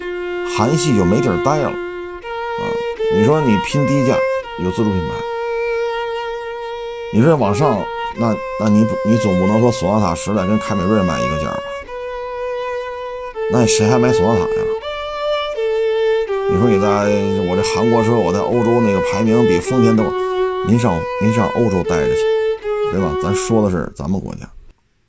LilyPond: \new Staff \with { instrumentName = "violin" } { \time 4/4 \tempo 4 = 81 f'2. ais'4 | a'8 ais'8 c''4 ais'2~ | ais'2 gis'8 ais'8 c''4~ | c''2 cis''2 |
b'2 a'2 | d''4 a'4 g'4 a'4~ | a'4 b'4 a'8 g'8 fis'4 | b'4. a'4 gis'8 fis'4 | }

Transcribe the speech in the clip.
韩系就没地儿待了啊。你说你拼低价有自主品牌，你说往上那那你不你总不能说索纳塔时代跟凯美瑞卖一个价吧？那谁还买索纳塔呀？你说你在我这韩国车，我在欧洲那个排名比丰田都，您上您上欧洲待着去，对吧？咱说的是咱们国家，